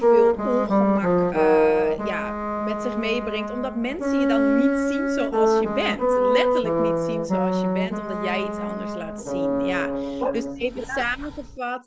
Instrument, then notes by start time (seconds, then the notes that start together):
bassoon
0.00 A#3
0.37 G#3
0.68 G3
1.01 F3
1.32 D#3
1.98 G#3
3.99 C#4
5.31 A3
5.63 G#3
5.98 B3
6.62 E3
7.28 F#3
7.90 G#3
9.25 C#3